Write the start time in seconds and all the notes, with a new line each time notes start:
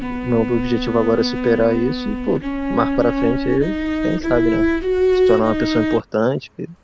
0.00 B3
2.41 C#4
3.61 D#4
4.22 E4
4.82 F#4
5.41 D#4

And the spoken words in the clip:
meu objetivo agora é superar isso e, pô, mais pra frente aí, quem sabe, né? Se tornar uma pessoa importante.